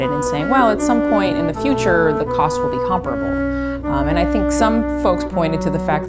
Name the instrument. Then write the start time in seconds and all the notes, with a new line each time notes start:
bassoon
0.00 B3
0.38 C#4
0.77 D4
1.54 A3
2.25 B3
3.02 C#4
3.82 D4
5.31 F#3